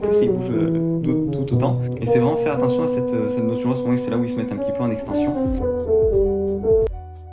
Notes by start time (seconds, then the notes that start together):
0.01 G#3
0.26 F#3
0.51 E3
1.02 D#3
1.25 C#3
1.51 B2
2.06 A#3
2.54 B3
4.56 C#4
5.10 D4
5.34 C4
5.60 B3
5.86 A3
6.10 G3
6.63 A3